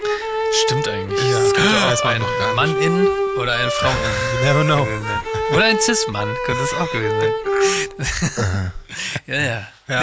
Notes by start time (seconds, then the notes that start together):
0.00 G#4
0.20 A4
1.08 G4
1.73 D5
2.18 B4
2.59 G4
3.52 D5
3.91 C5
5.01 A#4
5.24 A4
6.13 B4
7.01 A4
7.43 G4